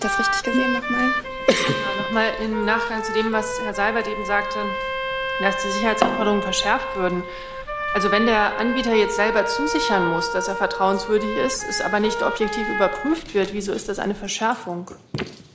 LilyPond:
\new Staff \with { instrumentName = "oboe" } { \time 4/4 \tempo 4 = 145 g'4 c''4 d''4 c''4~ | c''2 ais'4 a'4 | b'4 c''2.~ | c''1~ |
c''2~ c''8 d''4.~ | d''8 c''4 ais'2~ ais'8~ | ais'2. c''4 | gis'4 ais'4 gis'2 | }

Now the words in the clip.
das richtig gesehen nochmal? Ja, nochmal im Nachgang zu dem, was Herr Seibert eben sagte, dass die Sicherheitsanforderungen verschärft würden. Also wenn der Anbieter jetzt selber zusichern muss, dass er vertrauenswürdig ist, es aber nicht objektiv überprüft wird, wieso ist das eine Verschärfung?